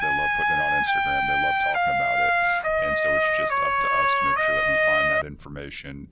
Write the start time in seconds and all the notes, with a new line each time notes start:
0.00 G#5
0.87 G5
1.74 F5
2.63 D#5
3.49 C#5
4.36 D#5